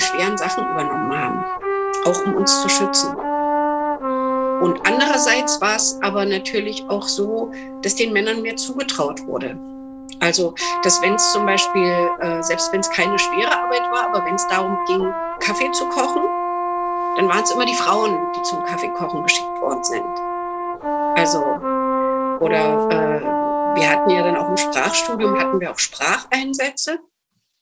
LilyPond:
\new Staff \with { instrumentName = "trombone" } { \time 4/4 \tempo 4 = 75 fis'2 g'4 cis'4 | d'4 c'4 d'4 c'4~ | c'1~ | c'4~ c'16 f'2 e'8.~ |
e'16 f'2~ f'8 e'8 f'8.~ | f'1~ | f'2 d'4 c'4 | a4 d'2 e'8 c'8 | }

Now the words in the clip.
schweren Sachen übernommen haben, auch um uns zu schützen. Und andererseits war es aber natürlich auch so, dass den Männern mehr zugetraut wurde. Also, dass wenn es zum Beispiel, äh, selbst wenn es keine schwere Arbeit war, aber wenn es darum ging, Kaffee zu kochen, dann waren es immer die Frauen, die zum Kaffeekochen geschickt worden sind. Also, oder äh, wir hatten ja dann auch im Sprachstudium, hatten wir auch Spracheinsätze.